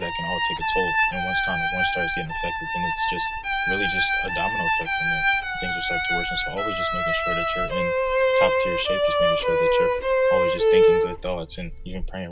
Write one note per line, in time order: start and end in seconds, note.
0.00 0.57 A#5
0.60 1.12 A5
1.12 2.26 G5
2.29 3.43 A5
3.43 4.27 G5
4.27 4.84 A5
4.85 5.42 G5
5.42 6.56 F#5
6.57 7.69 E5
7.69 8.84 C5
8.84 9.41 D5
9.42 9.99 B4
10.02 10.58 C5
10.58 11.15 A4